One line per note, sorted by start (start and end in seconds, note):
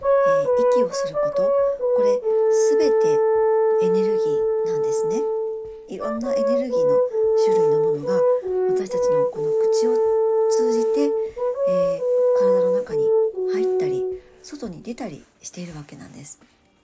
0.01 0.44 C#5
0.44 0.89 B4
0.90 1.12 C#5
1.13 1.33 D5
1.33 1.77 C#5
1.79 2.22 B4
2.22 5.99 A4
5.99 6.21 D5
6.22 6.67 C#5
6.69 7.11 B4
7.11 7.99 A4
8.02 8.42 B4
8.42 8.86 F#4
8.89 9.33 B4
9.34 11.34 A4
11.36 11.54 B4
11.54 11.98 C#5
11.98 12.87 B4
12.89 13.33 A4
13.33 14.22 F#4